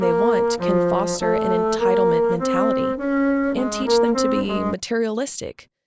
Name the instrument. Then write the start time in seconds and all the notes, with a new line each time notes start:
bassoon
0.00 A#3
0.59 F3
1.20 A3
1.78 A#3
2.38 C4
2.97 C#4
3.55 G#3
3.85 A#3
4.13 C4
4.48 G#3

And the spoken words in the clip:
they want can foster an entitlement mentality and teach them to be materialistic